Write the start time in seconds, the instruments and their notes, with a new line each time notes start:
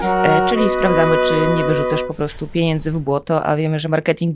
0.00 bassoon F#3, clarinet F#4, oboe A#4, flute F#5
0.53 bassoon B3, oboe B4, flute D#5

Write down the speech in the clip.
e, czyli sprawdzamy, czy nie wyrzucasz po prostu pieniędzy w błoto, a wiemy, że marketing